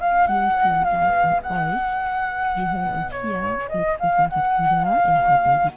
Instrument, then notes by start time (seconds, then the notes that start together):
flute
0.00 F5
0.27 F#5
0.84 F5
1.42 F#5
3.11 C#5
3.68 D#5
3.99 F5
4.29 F#5
4.84 F5